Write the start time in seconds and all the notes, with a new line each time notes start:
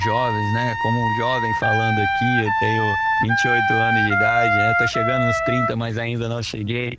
0.00 A#5
1.61 G5
2.45 A5
3.28 G5
4.09 F5
4.93 E5